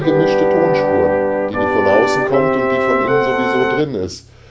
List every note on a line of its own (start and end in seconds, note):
0.00 1.52 G3
0.00 1.52 B3
0.00 1.54 D4
0.00 1.52 G4
1.53 2.28 B3
1.53 2.29 D4
1.53 3.06 G4
1.53 2.29 D5
2.30 3.06 C4
2.30 3.81 C4
2.30 3.07 E5
3.06 3.81 A3
3.06 3.81 A4
3.06 3.81 F#5